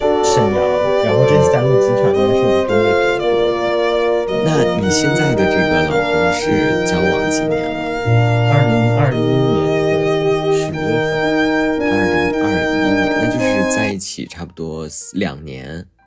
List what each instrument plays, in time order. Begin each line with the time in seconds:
0.00 tuba D4, horn F#4 A4, violin D5
0.27 tuba C#4
0.51 tuba B3, horn B4
0.83 horn G4
1.05 tuba F#3, horn A4 C5
1.60 tuba G3, horn G4 B4
2.14 tuba C4, horn C5, violin D#5
2.67 tuba A3, horn F4, violin F5
3.19 tuba A#3, horn A#4, violin D5
4.27 tuba F#3, horn A#3, violin D#5
4.54 tuba F3
4.82 tuba D#3, horn D#4, violin F#5
5.10 tuba F3
5.35 tuba G3, violin G5
5.62 tuba D#3
5.89 tuba A#3, horn D4, violin F5
6.41 tuba D#3, horn D#4, violin G5
6.70 tuba F3
6.98 tuba G3
7.23 tuba D#3
7.48 tuba A#3, violin F5
8.03 tuba A#2, horn D4
9.10 tuba D#3, horn G4, violin D#5
10.18 horn G4
10.71 horn D#4 A#4, violin G5
11.22 tuba D#4
11.77 tuba D4, horn F4, violin G#5
12.31 tuba D#4, horn D#4, violin G5
12.84 tuba D4
13.38 tuba C4, horn C5, violin G#5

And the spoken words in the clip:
沈阳，然后这嗯三个机场应该是我们东北比较多的嘛。那你现在的这个老公是交往几年了？二零二一年的十月份，二零二一年，那就是在一起差不多两年。